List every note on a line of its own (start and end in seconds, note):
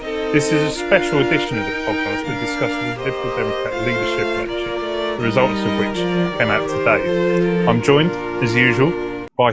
0.00 0.75 C4
0.00 0.74 D#4
0.00 0.73 A4
0.00 0.74 D#5
0.73 1.47 D4
0.73 1.49 F4
0.73 2.95 A#4
0.73 1.50 F5
1.47 2.21 D#4
1.47 2.23 D#4
1.47 2.23 G5
2.23 3.71 A#3
2.23 2.95 D4
2.23 2.98 F5
2.95 3.69 G4
2.95 4.44 C5
2.95 3.71 D#5
3.71 4.46 A3
3.71 5.19 F4
3.71 4.45 F5
4.46 4.80 A#3
4.46 7.05 A#4
4.46 5.19 D5
4.80 5.17 A3
5.19 5.94 G3
5.19 5.93 D#4
5.19 5.93 D#5
5.93 6.30 F3
5.93 6.30 F4
5.93 6.67 D5
6.30 7.04 D#3
6.30 7.02 G4
6.67 7.41 C5
7.02 7.78 F3
7.02 7.57 F4
7.02 7.79 A4
7.42 9.27 A#4
7.60 7.78 D#4
7.79 9.27 A#2
7.79 9.27 D4
7.79 9.27 F4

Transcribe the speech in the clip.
This is a special edition of the podcast to discuss the Liberal Democrat leadership election, the results of which came out today. I'm joined, as usual, by